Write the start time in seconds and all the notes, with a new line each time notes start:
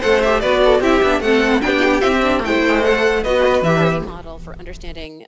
0.00 A3 A4 C5 F#5
0.22 G4 E5
0.40 B3 F#4 B4 D5
0.64 A4
0.80 C4 E4 G4 E5
1.02 B3 D4
1.19 A3 C4 A4 F#5
1.61 B3 D4 G4 G5
2.00 C4 E5
2.22 D4
2.44 A3 E4 C5 G5
2.83 A4 F#5
3.23 B3 F#4 B4 D#5
3.61 E3 G4 E5